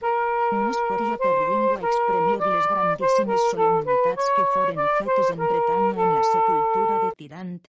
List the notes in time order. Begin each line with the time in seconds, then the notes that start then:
0.01 A#4
1.19 C5
1.81 A#4
2.38 D5
2.99 C5
3.25 A#4
3.54 A4
3.84 B4
4.14 C#5
4.74 D5
5.04 C5
5.37 A#4
5.94 A4